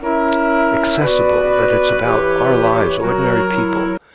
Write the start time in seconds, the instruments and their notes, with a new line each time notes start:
0.00 bassoon C#4, clarinet E4, oboe A#4, flute E5
0.99 bassoon B3, clarinet F#4, oboe B4, flute D5
2.02 bassoon E3, clarinet G4, flute C#5
3.00 bassoon F#3, clarinet F#4, oboe A#4
3.52 clarinet E4